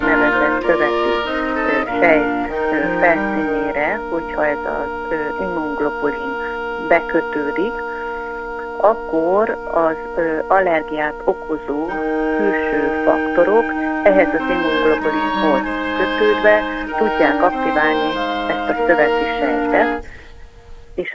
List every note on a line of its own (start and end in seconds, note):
0.00 0.62 A#2
0.00 0.30 D4
0.00 0.61 F4
0.00 0.31 A#4
0.30 0.60 D#4
0.30 0.63 C5
0.60 1.24 A#3
0.60 1.22 F4
0.60 1.54 A#4
0.60 1.25 D5
1.23 1.87 C4
1.23 1.86 D#4
1.23 1.86 D#5
1.54 1.86 A4
1.86 2.47 A#2
1.86 2.50 D4
1.86 14.36 A#4
1.86 2.48 F5
2.47 2.78 D#3
2.47 3.73 D#4
2.47 3.73 G5
2.81 3.13 F3
3.13 3.44 G3
3.44 3.72 D#3
3.72 11.84 A#3
3.72 11.85 D4
3.72 11.86 F5
11.85 13.74 D#3
11.85 19.35 D#4
11.85 14.68 G5
13.74 14.05 D#4
14.06 14.37 D4
14.37 14.64 C4
14.37 15.01 C5
14.64 14.96 A#3
14.64 14.99 G#5
14.99 15.31 G#3
14.99 15.64 C#5
14.99 15.62 A#5
15.33 15.64 G3
15.62 16.89 G#3
15.62 16.87 C5
15.62 16.87 G#5
16.87 17.20 D#4
16.87 17.49 A#4
16.87 18.14 G5
17.20 17.51 D4
17.51 17.80 C4
17.51 18.75 C5
17.80 18.12 A#3
18.13 18.75 G#3
18.13 20.01 F5
18.75 20.01 A#3
18.75 19.68 A#4
19.37 19.99 D4
19.70 20.01 G#4